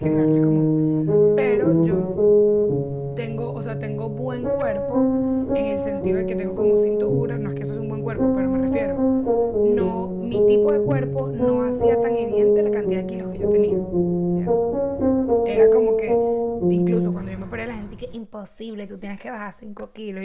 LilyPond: \new Staff \with { instrumentName = "tuba" } { \time 4/4 \tempo 4 = 112 dis2 gis4 e8 fis8 | gis4 cis2.~ | cis16 cis'4 c'4 cis'4 fis8.~ | fis16 gis4 cis2 c'8.~ |
c'16 cis'8 c'8 ais8 gis8 fis4 gis8.~ | gis16 cis4 b8. ais4 gis4 | fis4 gis8 fis8 f4 ais8 cis'8 | c'8 ais8 a4 ais4 f4 | }